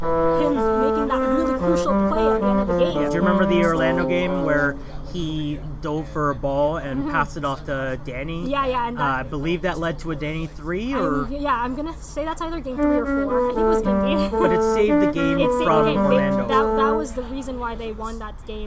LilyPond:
\new Staff \with { instrumentName = "bassoon" } { \time 4/4 \tempo 4 = 113 e4 a4 c'4 f8 g8 | a8 g8 f8 d8 g4 c4 | cis4 d2.~ | d1~ |
d1~ | d1 | d'8 cis'8 b8 a8 g4 a4 | d'8 cis'8 b8 a8 g4 a4 | }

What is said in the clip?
him making that really crucial play at the end of the game. Yeah. Do you remember the Orlando game where he dove for a ball and passed it off to Danny? Mm-hmm. Yeah, yeah, and Uh, I believe that led to a Danny three, or I'm- yeah, I'm gonna say that's either game three or four. I think it was game three. but it saved the game it from the game. They- Orlando. that, that was the reason why they won that game.